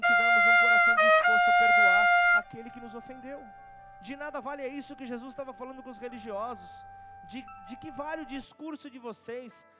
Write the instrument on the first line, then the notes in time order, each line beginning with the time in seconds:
trumpet
0.02 F5
0.96 D#5
1.23 F5
2.42 G5